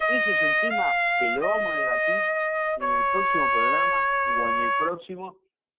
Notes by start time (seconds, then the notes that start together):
0.00 D#5
0.70 F5
1.40 D#5
2.80 C#5